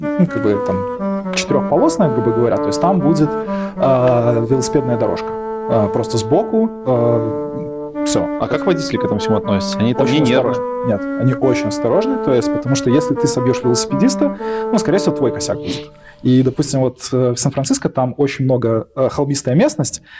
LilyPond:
\new Staff \with { instrumentName = "bassoon" } { \time 4/4 \tempo 4 = 121 d'8 cis'8 b4 g8 fis8 g8 e8 | a4 d4 g8 a8 g8 fis8 | e8 d8 a2.~ | a2 d2 |
d'4 cis'4 b8 a8 g4 | a4 b4 cis'4 d'4 | a4 d'8 cis'8 b8 ais8 b8 a8 | g4 a4 d2 | }